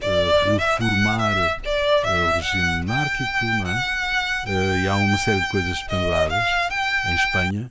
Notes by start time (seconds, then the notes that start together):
0.01 D5
0.58 E5
0.80 F#5
1.18 E5
1.65 D5
2.04 E5
2.41 F#5
2.87 G5
3.64 F#5
4.46 G5
5.88 D#5
6.29 F5
6.70 G5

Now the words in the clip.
uh, reformar uh, o regime monárquico, não é? e há uma série de coisas penduradas em Espanha